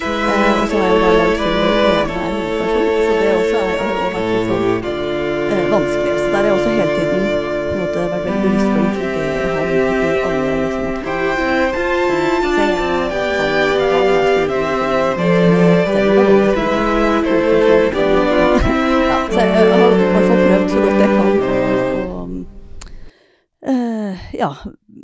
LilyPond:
<<
  \new Staff \with { instrumentName = "violin" } { \time 4/4 \tempo 4 = 87 e''4 cis''4 d''4 cis''4~ | cis''2. d''4~ | d''1~ | d''4 e''2. |
g''4 a''2 g''4 | f''4 e''4 d''2 | e''4 c''4 d''4 e''4 | d''4 c''4 b'4 c''4 | }
  \new Staff \with { instrumentName = "violin" } { \time 4/4 b'4 a'4 b'4 a'4~ | a'4. ais'8 a'8 g'8 f'4~ | f'1 | g'1 |
c''2 d''2~ | d''4 c''2 b'4~ | b'4 a'4 g'8 f'8 e'4 | a'2 g'2 | }
  \new Staff \with { instrumentName = "viola" } { \time 4/4 e'1~ | e'2 a2~ | a1 | b4 c'2. |
g'8 e'8 f'2 g'4~ | g'2 a'4 g'4 | e'2 d'4 c'4 | a4 d'2 dis'4 | }
  \new Staff \with { instrumentName = "cello" } { \time 4/4 gis4 a4 gis4 a4~ | a2 a,4 d4~ | d1 | g4 c'2. |
e'8 c'8 f'8 e'8 d'8 c'8 b4~ | b4 c'4 f4 g4 | gis4 a4 b4 c'4 | fis2 g4 c4 | }
>>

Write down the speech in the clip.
uh, og så har jeg jo da lagd film hvor den ene er hovedperson, så det også er, har jo også vært litt sånn vanskeligere. vanskelig. Så der har jeg også hele tiden på en måte vært veldig bevisst på å inkludere han i alle, liksom at han også kommer på scenen, og at han, han er storebror i filmen, han er også med, selv om det er Balder som er hovedperson sammen med Mm. Håkon. ja, så jeg har i hvert fall prøvd så godt jeg kan å, å eh, ja,